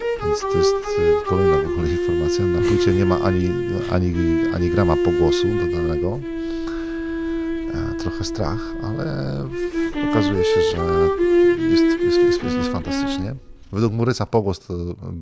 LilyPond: \new Staff \with { instrumentName = "viola" } { \time 4/4 \tempo 4 = 145 ais'8 gis'8 g'4 gis'4 g'4 | f'1~ | f'2 e'4 f'4~ | f'2. e'4~ |
e'1~ | e'2. f'8 e'8 | d'4 a'4 g'4 f'4 | e'4 f'4 b4 cis'4 | }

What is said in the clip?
Więc to jest e, kolejna w ogóle informacja. Na płycie nie ma ani, ani, ani grama pogłosu dodanego. E, trochę strach, ale okazuje się, że jest, jest, jest, jest fantastycznie. Według Muryca pogłos to,